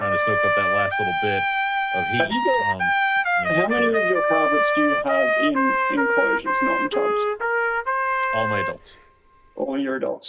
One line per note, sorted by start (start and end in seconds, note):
0.00 0.91 D5
0.91 2.29 G5
2.30 2.76 A#5
2.78 3.24 G5
3.24 3.44 F5
3.44 3.68 D#5
3.69 3.92 D5
3.93 4.14 D#5
4.14 5.06 D5
5.07 5.53 D#5
5.54 5.96 C5
5.96 6.43 A#4
6.45 6.91 C5
6.92 7.38 G#4
7.40 7.85 A#4
7.85 8.78 C5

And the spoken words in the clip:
trying to soak up that last little bit of heat. Have you got- um, you know, How many yeah. of your carpets do you have in enclosures, not in tubs? all my adults? All your adults.